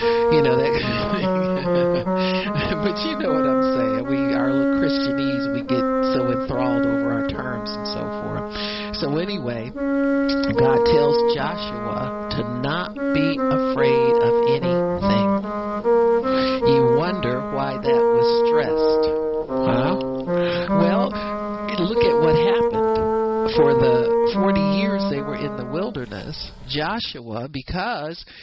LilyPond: \new Staff \with { instrumentName = "bassoon" } { \time 4/4 \tempo 4 = 74 ais4 gis8 fis8 f8 fis8 gis4 | c'4 cis'2 c'4 | cis'4 gis2. | cis'4 ais4 gis2 |
cis'8 c'8 ais4 f8 g8 gis8 ais8 | c'8 ais8 gis4 ais4 dis4 | c4 f8 g8 gis4 ais4 | a4 ais4 g4 gis4 | }